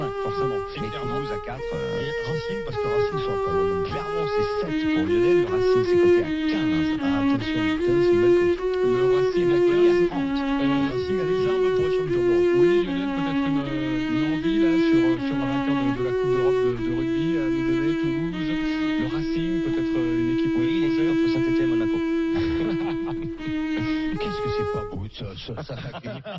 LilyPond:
\new Staff \with { instrumentName = "viola" } { \time 4/4 \tempo 4 = 77 g'4 gis'4 ais'4. gis'8 | g'4 gis'4 dis'8 f'8 fis'8 f'8 | dis'4 cis'8 dis'8 f'4 fis'4 | f'4 cis'4 fis'4. f'8~ |
f'8 cis'4 dis'4 e'4 cis'8~ | cis'8 fis'4 e'2 dis'8~ | dis'8 e'2.~ e'8~ | e'2 dis'4 gis'4 | }